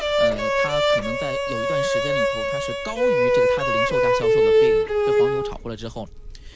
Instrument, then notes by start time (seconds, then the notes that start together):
violin
0.00 D5
0.38 C#5
0.69 D5
1.01 C#5
2.95 B4
3.58 C#5
3.90 B4
4.21 A4
4.88 G#4